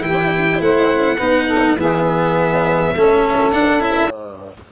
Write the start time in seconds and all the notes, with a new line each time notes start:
0.00 E3 E4 G4 G5
0.60 A3 C5 F#5
1.16 B3 D#4 B4
1.47 A4
1.75 E3 B3 G#4 E5
2.95 A3 C#4 A4
3.52 D4 F#5
3.80 C#4 E4 E5